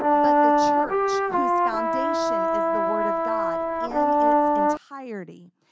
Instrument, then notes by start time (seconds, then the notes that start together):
trombone
0.00 D4
0.90 G4
1.32 F4
1.72 E4
3.91 D4